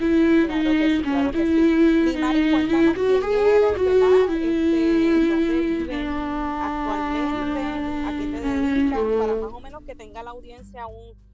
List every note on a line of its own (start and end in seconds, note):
0.00 0.48 E4
0.48 1.02 D#4
1.04 1.31 C#4
1.34 2.14 E4
2.14 2.67 D#4
2.67 2.94 E4
2.95 3.21 F#4
3.21 3.75 G#4
3.75 4.28 F#4
4.28 5.89 E4
5.89 8.42 D4
8.42 8.94 C#4
8.94 9.48 A3